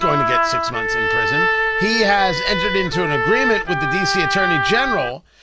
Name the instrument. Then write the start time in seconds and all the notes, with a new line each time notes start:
oboe
0.00 E4
0.73 A4
2.17 B4
2.91 A4
3.66 G4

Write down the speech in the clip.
going to get six months in prison. He has entered into an agreement with the D.C. Attorney General.